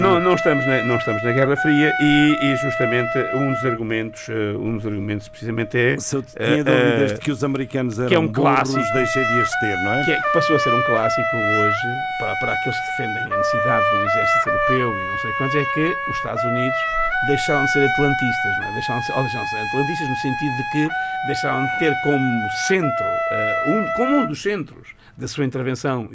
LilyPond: \new Staff \with { instrumentName = "trumpet" } { \time 4/4 \tempo 4 = 79 e''2 fis''4 e''4~ | e''4 dis''2.~ | dis''2.~ dis''8 e''8~ | e''8 fis''4 d''4 e''4 fis''8~ |
fis''4. d''4 e''8 d''8 cis''8~ | cis''4. e''4 fis''4.~ | fis''8 gis''2. fis''8~ | fis''2 e''2 | }